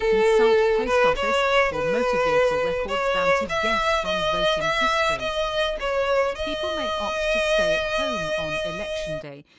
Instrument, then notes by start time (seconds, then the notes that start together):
violin
0.00 A4
0.85 B4
1.16 C#5
1.72 B4
2.88 C#5
3.49 E5
4.04 D#5
4.60 E5
5.19 D#5
5.80 C#5
6.35 D#5